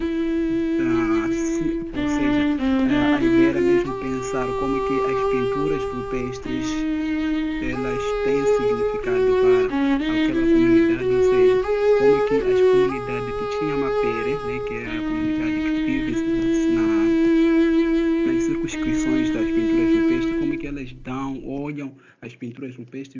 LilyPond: \new Staff \with { instrumentName = "viola" } { \time 4/4 \tempo 4 = 93 e'2. d'4 | c'8 d'8 e'8 f'8 g'2~ | g'2 dis'2 | gis'2 fis'4 cis'8 dis'8 |
e'4 fis'4 gis'4 a'16 fis'8. | gis'2. dis'4~ | dis'4 e'2.~ | e'4 dis'4 e'2 | }